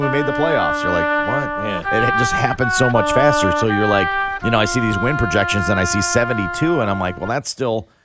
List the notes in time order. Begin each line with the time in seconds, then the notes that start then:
0.00 D4
1.83 G4
2.59 F#4
2.93 D4
3.67 G4
4.41 F4